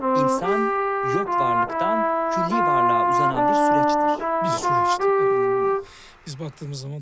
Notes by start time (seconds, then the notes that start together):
0.00 C4
0.42 G4
1.26 F4
1.68 E4
2.50 F4
3.35 D4
4.19 E4
4.61 F4
4.99 G4